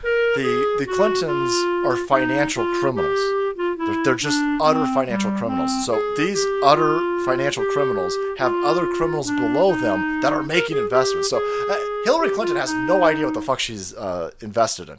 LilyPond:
\new Staff \with { instrumentName = "clarinet" } { \time 4/4 \tempo 4 = 143 ais'4 gis'4 fis'4 f'4~ | f'4 dis'4 f'4 g'4~ | g'8 f'8 e'4 d'4 c'4 | g4 c'4 gis'4 g'4 |
f'2 g'2 | f'2 d'4 dis'4~ | dis'4 ais'8 gis'8 g'4 gis'4~ | gis'4 g'8 f'8 dis'2 | }